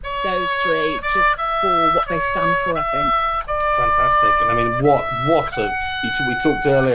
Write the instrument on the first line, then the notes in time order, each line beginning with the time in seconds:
oboe
0.03 C#5
1.02 D5
1.37 E5
2.06 C#5
2.74 E5
3.47 D5
4.83 E5
5.51 F#5